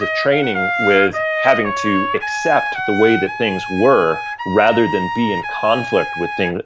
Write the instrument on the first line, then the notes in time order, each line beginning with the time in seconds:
trumpet
0.00 D#5
0.30 F5
0.42 F#5
0.54 F5
1.13 D#5
1.64 C#5
2.20 G#5
2.74 F#5
3.27 G#5
4.38 A#5
5.43 G#5